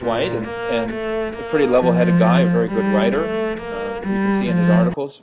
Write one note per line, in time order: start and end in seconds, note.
0.01 0.44 A#2
0.44 0.88 A#3
0.90 1.33 A3
1.33 1.78 A#3
1.82 2.67 F3
2.67 3.12 G3
3.15 3.57 A3
3.57 4.02 A#3
4.04 4.46 G3
4.46 4.90 F3